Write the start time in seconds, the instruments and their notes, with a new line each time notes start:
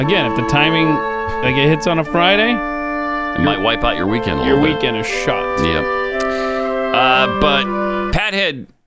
0.00 bassoon A3, clarinet E4, oboe C#5, flute A5
1.02 clarinet A4
2.04 bassoon D4, oboe D5, flute F5
4.06 bassoon A3, oboe C5
5.07 bassoon B3, clarinet G4, oboe D5
6.10 bassoon C4, flute E5
6.63 oboe C5
7.11 bassoon G3, flute D5
7.63 clarinet F4, oboe B4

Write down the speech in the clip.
again, if the timing like it hits on a Friday, it might wipe out your weekend a your little bit. weekend is shot. Yep. Uh, but Pathead